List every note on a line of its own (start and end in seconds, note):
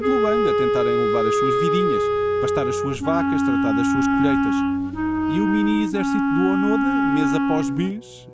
0.00 2.95 G#4
3.00 4.93 C#4
4.93 5.91 D#4
5.91 7.88 C#4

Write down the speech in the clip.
de Lubanga a tentarem levar as suas vidinhas, pastar as suas vacas, tratar das suas colheitas. E o mini-exército do Onoda, mês após mês,